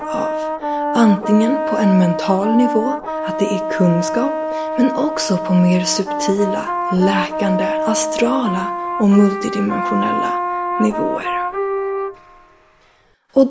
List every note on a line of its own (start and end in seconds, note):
0.00 0.60 D#4
0.60 1.21 D4
1.23 2.40 D#4
2.40 3.01 D4
3.04 6.05 D#4
6.05 6.35 D4
6.36 6.65 D#4
6.65 6.96 F4
6.99 7.29 D4
7.29 8.44 D#4
8.44 9.05 F4
9.11 9.68 G4
9.68 10.90 F4
10.91 11.21 D#4
11.22 11.52 F4
11.52 12.13 G4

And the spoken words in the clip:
av. Antingen på en mental nivå, att det är kunskap, men också på mer subtila, läkande, astrala och multidimensionella nivåer. Och